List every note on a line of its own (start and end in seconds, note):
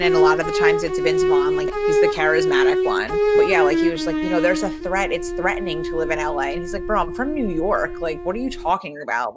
0.00 0.40 F#4
0.41 0.85 G#4
0.87 1.71 F#4
1.71 2.15 G#4
2.16 3.03 F#4
3.08 3.51 G#4
3.51 3.70 F#4
3.70 3.92 E4
3.94 4.79 D#4
4.79 8.70 F4